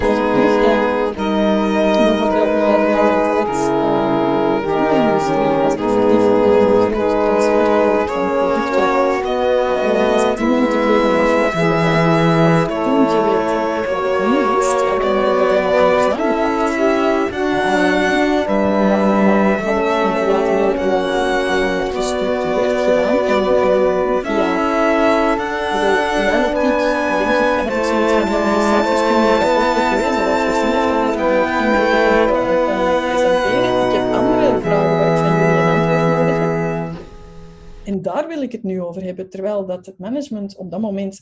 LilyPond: <<
  \new Staff \with { instrumentName = "violin" } { \time 4/4 \tempo 4 = 52 gis'4 dis''4 b'4 ais'4~ | ais'4 gis'4 b'4 cis''4 | dis''4 e''2 cis''4~ | cis''4 d''4 e''4 fis''4 |
e''2 fis''4 d''4~ | d''4 e''4 fis''4 gis''4 | a''2. g''4 | fis''2 e''2 | }
  \new Staff \with { instrumentName = "saxophone" } { \time 4/4 dis'4 ais'4. gis'4. | g'4 dis'4 gis'4. fis'8~ | fis'4 e'4 gis'4 a'4 | cis''4. b'8 a'8 g'8 fis'4 |
b'4 a'8 g'8 fis'2 | b'4 a'2 b'4 | c''8 d''8 c''8 b'8 a'4 b'4~ | b'4. a'8 gis'2 | }
  \new Staff \with { instrumentName = "horn" } { \time 4/4 b4 dis'2 e'4 | dis'8 cis'8 b4 dis'4 cis'4 | b8 a8 b4 e'2 | fis'2 e'4 d'4~ |
d'4 cis'2 b4 | fis'4 e'4 d'2 | e'1~ | e'4 dis'4 b2 | }
  \new Staff \with { instrumentName = "cello" } { \time 4/4 gis4 g4 gis4 cis4 | dis4 gis,4 gis4 ais4 | b4 gis4 e4 a4 | ais4 b4 cis'4 d'4 |
g4 a4 ais4 b4~ | b4 cis'4 d'4 b4 | a8 gis8 a8 b8 c'4 b8 a8 | b4 b,4 e2 | }
>>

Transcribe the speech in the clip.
Als ik terugkijk bijvoorbeeld naar, naar mijn tijd um, in, in de farma-industrie, als ik effectief een, een groot transferproject van producten Ehm, als ik tien minuten kreeg om dat voor te bereiden, had ik toen geweten wat ik nu wist, ja, dan had ik dat helemaal anders aangepakt. Ehm, dan, dan had ik inderdaad heel, heel veel meer gestructureerd gedaan. En, en via, bedoel, in mijn optiek, denk ik, had ik zoiets van, ja, maar die cijfers kunnen in het rapport ook lezen. Wat voor zin heeft dat als ik die hier tien minuten kom, kom presenteren? Ik heb andere vragen waar ik van jullie een antwoord nodig heb. En daar wil ik het nu over hebben, terwijl dat het management op dat moment